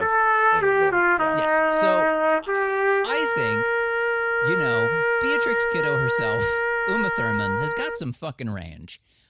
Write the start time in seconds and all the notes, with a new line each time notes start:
0.00 A4
0.62 G4
0.92 F4
1.19 D#4
2.46 G4
3.07 A#4